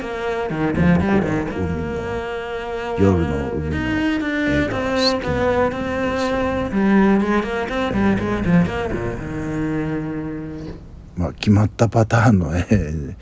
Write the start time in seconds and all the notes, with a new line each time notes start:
0.00 A#3
0.50 D#3
0.76 F3
1.00 G3
1.22 D#3
1.50 A#3
3.71 D#4
4.20 D4
4.71 C4
5.22 B3
5.71 C4
6.71 G3
7.21 G#3
7.43 A#3
7.69 C4
7.92 G3
8.19 G#3
8.45 F3
8.65 A#3
8.92 A#2
9.18 D#3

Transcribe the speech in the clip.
まあ、僕は海の夜の海の絵が好きなんですよね。えー、まあ決まったパターンの絵